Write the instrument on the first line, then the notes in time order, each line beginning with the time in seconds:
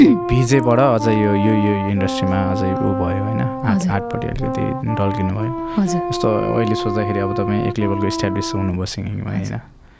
saxophone
0.00 F4
0.48 D#4
0.95 D4
1.91 C4
3.86 A#3
4.35 C4
4.83 D4
5.32 E4
5.81 F4
7.75 E4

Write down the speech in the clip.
भिजेबाट अझ यो यो यो इन्डस्ट्रीमा अझै ऊ भयो होइन? आर्ट। आर्टपट्टि अलिकति ढल्किनु भयो जस्तो अहिले सोच्दाखेरि अब तपाईँ एक लेभलको इस्टाब्लिस हुनुभयो सिङ्गिङमा होइन?